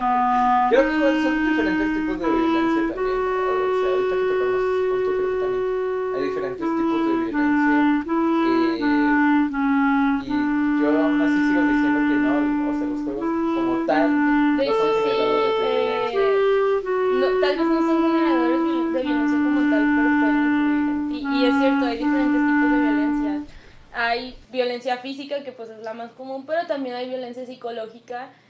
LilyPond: \new Staff \with { instrumentName = "clarinet" } { \time 4/4 \tempo 4 = 82 b4 dis'2 e'4 | fis'1~ | fis'4 e'4 d'4 e'4 | d'4 cis'4 d'2~ |
d'2 e'4 d'4 | a'2 g'4 fis'4 | e'2 d'2~ | d'4 cis'4 d'2 | }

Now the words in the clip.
Creo que igual son diferentes tipos de violencia también. O sea, ahorita que tocamos ese punto, creo que también hay diferentes tipos de violencia. eh, y yo aún así sigo diciendo que no, o sea, los juegos como tal De No hecho son sí, generadores de eh, no, tal vez no son generadores de violencia como tal, pero pueden influir en ti. Y es cierto, hay diferentes tipos de violencias. hay violencia física, que pues es la más común, pero también hay violencia psicológica,